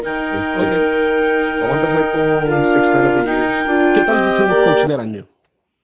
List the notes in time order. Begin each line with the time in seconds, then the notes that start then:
0.00 D#3 D#4 A#4 G5
1.61 D#4
2.46 D4 F4 F5
3.24 D#4 G5
3.66 D4 F4
4.06 C4 G4 D#5
4.46 A#3 D5